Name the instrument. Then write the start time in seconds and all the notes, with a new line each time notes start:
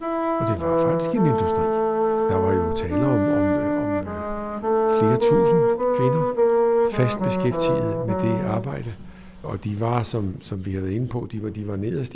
bassoon
0.00 E4
0.57 E3
1.14 A3
2.89 D4
4.04 G#3
4.61 A3
5.18 A#3
5.76 B3
6.35 A#3
6.90 G#3
7.18 F#3
7.50 E3
8.06 F#3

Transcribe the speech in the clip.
Og det var faktisk en industri. Der var jo tale om, om, øh, om øh, flere tusind kvinder, fast beskæftiget med det arbejde. Og de var, som, som vi har været inde på, de var, de var nederst